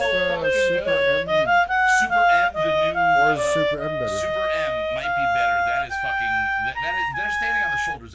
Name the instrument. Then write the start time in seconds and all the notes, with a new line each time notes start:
clarinet
0.00 C#5
0.42 C5
0.85 C#5
1.26 D#5
1.46 F5
1.67 F#5
2.09 F5
2.53 D#5
2.94 F5
3.35 D5
3.78 D#5
5.01 F5
5.89 G5
6.74 A#5
7.12 G#5